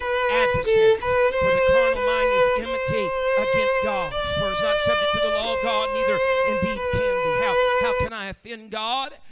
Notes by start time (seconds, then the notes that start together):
0.00 B4
0.64 A4
1.01 B4
1.31 C5
1.95 B4
2.64 C5
4.11 D5
5.45 C5
6.76 B4